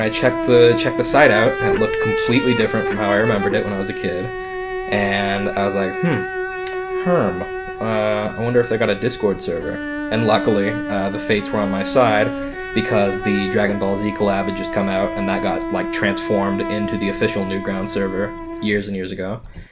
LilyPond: \new Staff \with { instrumentName = "cello" } { \time 4/4 \tempo 4 = 103 e'2 f'8 g'8 a'4 | ais'8 g'8 e'8 a'16 g'16 fis'2~ | fis'1~ | fis'1~ |
fis'8 d'2. cis'8~ | cis'4. fis'2 e'8~ | e'1~ | e'1 | }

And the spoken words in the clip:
I checked the checked the site out, and it looked completely different from how I remembered it when I was a kid. And I was like, hmm, Herm. Uh, I wonder if they got a Discord server. And luckily, uh, the fates were on my side because the Dragon Ball Z collab had just come out, and that got like transformed into the official Newgrounds server years and years ago.